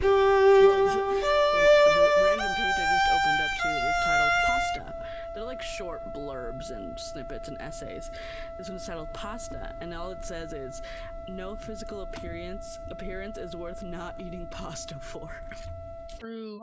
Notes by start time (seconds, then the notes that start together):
0.02 G4
1.22 D5
2.38 G5
3.58 F5
4.78 E5